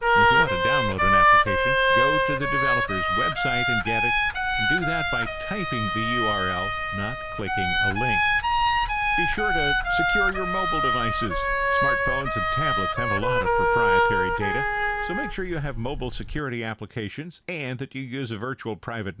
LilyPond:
\new Staff \with { instrumentName = "oboe" } { \time 4/4 \tempo 4 = 125 ais'4 c''4 d''4 c''4~ | c''4 cis''4 dis''4 f''4 | gis''4 fis''4 f''4 dis''4~ | dis''2.~ dis''8 fis''8~ |
fis''8 gis''4 ais''4 gis''4 fis''8~ | fis''8 f''4 dis''2 cis''8~ | cis''4. dis''4. cis''8 b'8 | ais'2 gis'2 | }